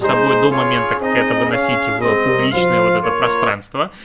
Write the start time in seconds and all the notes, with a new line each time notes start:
0.00 G#3 D#4 G#4 C5
0.50 C#4 F4 C#5
1.00 C4 D#4 D#5
1.49 C#4 F5
2.01 G#3 C4 D#5
2.25 G3 A#4
2.50 F3 F4 C5 F5
3.02 A#3 A#4 C#5